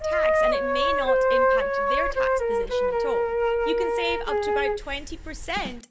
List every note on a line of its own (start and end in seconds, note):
0.00 0.52 D#5
0.52 1.05 C#5
1.06 1.59 C5
1.59 2.13 C#5
2.15 2.38 C5
2.38 2.65 A#4
2.69 2.91 B4
2.91 4.25 A#4
4.26 4.80 G#4